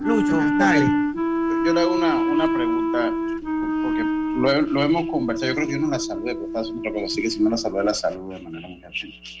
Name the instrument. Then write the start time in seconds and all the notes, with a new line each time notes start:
clarinet
0.00 D4
1.13 E4
3.41 D#4
4.52 E4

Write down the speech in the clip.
Lucho, dale. Yo le hago una, una pregunta, porque lo, hemos conversado, yo creo que yo no la saludé, porque estaba haciendo otra cosa, así que si no la saludé, la saludo de manera muy.